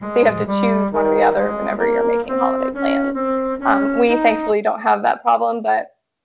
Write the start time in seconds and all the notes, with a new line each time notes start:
0.01 G#3
0.46 G3
0.91 D#3
1.37 G#3
1.78 A#3
2.28 C4
2.73 C#4
3.14 C4
3.59 C#4
4.08 D#4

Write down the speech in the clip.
so you have to choose one or the other whenever you're making holiday plans um, we thankfully don't have that problem but